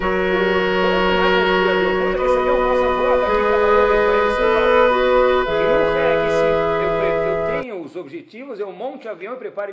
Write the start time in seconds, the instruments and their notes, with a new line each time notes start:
0.00 bassoon F#3, clarinet F#4, oboe A#4, flute C#5
2.16 bassoon B3, oboe B4, flute D#5
3.25 bassoon G#3, clarinet G#4
4.35 bassoon B3, clarinet A4
4.90 clarinet F#4
5.45 bassoon E3, clarinet G#4, flute E5